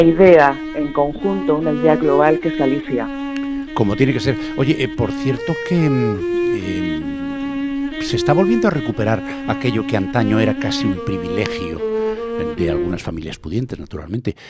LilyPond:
\new Staff \with { instrumentName = "viola" } { \time 4/4 \tempo 4 = 148 dis'2. cis'4 | b4 fis'8 f'8 dis'4 cis'4~ | cis'4 dis'2.~ | dis'16 cis'4 ais'4 gis'4 f'8.~ |
f'16 dis'4 cis'2~ cis'16 dis'8 | f'4. dis'8 cis'2~ | cis'4 c'4 cis'4 ais4~ | ais4 a4 ais4 f4 | }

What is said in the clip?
idea en conjunto, una idea global que es Galicia. Como tiene que ser. Oye, eh, por cierto que mm, eh, se está volviendo a recuperar aquello que antaño era casi un privilegio de algunas familias pudientes, naturalmente,